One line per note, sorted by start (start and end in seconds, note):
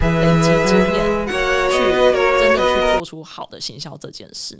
0.00 0.63 E3
0.00 1.26 G#4
0.00 1.29 B4
0.00 1.26 E5
0.63 0.85 F#3
0.86 1.29 G#3
1.26 1.72 A#3
1.26 2.98 F#4
1.26 1.91 C#5
1.26 1.69 F#5
1.71 2.13 B3
1.71 2.14 D#5
1.91 2.12 B4
2.12 2.54 A#3
2.12 2.34 A#4
2.12 2.56 C#5
2.36 2.57 C#5
2.54 2.97 B3
2.54 2.78 B4
2.54 2.99 D#5
2.81 3.00 A#4